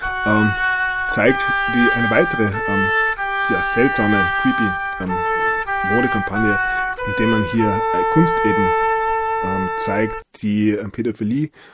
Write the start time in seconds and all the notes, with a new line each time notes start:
0.01 F#4
1.25 G4
2.53 A4
3.17 G4
5.08 A4
5.66 G4
6.33 F#4
6.97 B4
7.58 A4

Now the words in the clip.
ähm, zeigt die eine weitere ähm, ja, seltsame, creepy ähm, Modekampagne, indem man hier äh, Kunst eben ähm, zeigt, die äh, Pädophilie